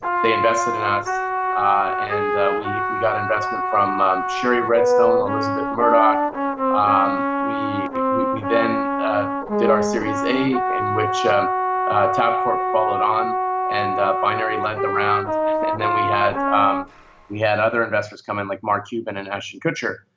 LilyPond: \new Staff \with { instrumentName = "trombone" } { \time 4/4 \tempo 4 = 114 f'2 fis'2 | gis'4 fis'2.~ | fis'4 b4 cis'4 d'4 | cis'8 c'8 cis'2 c'4 |
cis'2 gis4 cis'4 | fis'1~ | fis'1 | g'4 dis'4 f'4 cis'4 | }